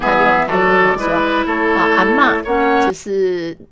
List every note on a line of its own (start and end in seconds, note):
0.00 0.48 E3
0.00 0.47 B3
0.00 0.46 G#4
0.00 0.48 E5
0.47 0.95 F#3
0.47 0.96 F#4
0.47 0.97 A4
0.47 1.46 D5
0.95 1.44 G#3
0.95 2.45 E4
0.95 1.45 B4
1.45 2.44 A3
1.45 2.43 A4
1.45 2.44 C#5
2.44 2.90 A#3
2.44 2.90 C#4
2.44 2.90 C#5
2.44 2.90 F#5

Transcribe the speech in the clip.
他就用台语问我说：“啊，阿嬷，就是